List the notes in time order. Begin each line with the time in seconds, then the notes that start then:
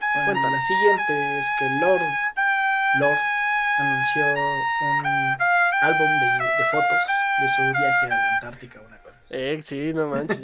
0.00 G#5
0.34 A#5
0.97 G#5
2.36 G5
3.01 G#5
4.35 A#5
5.03 G5
5.39 F5
5.72 G5
6.40 E5
6.72 F5
7.07 G5
7.73 F5
8.09 G5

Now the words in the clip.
Bueno, Cuéntame. la siguiente es que Lord, Lord anunció un álbum de, de fotos de su viaje a la Antártica, una cosa así. Eh, sí, no manches.